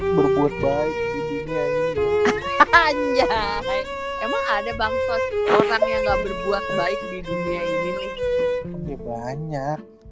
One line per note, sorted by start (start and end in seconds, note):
0.00 0.48 G4
0.50 1.46 A#4
1.47 1.95 B4
1.95 2.41 G#4
2.41 2.65 C#5
2.66 2.90 A#4
2.90 3.38 B4
3.39 3.61 A#4
3.61 3.84 C5
3.84 4.80 C#5
4.83 5.31 C5
5.31 5.78 G#4
5.78 6.25 C5
6.25 7.21 C#5
7.24 8.17 C5
8.17 8.65 B4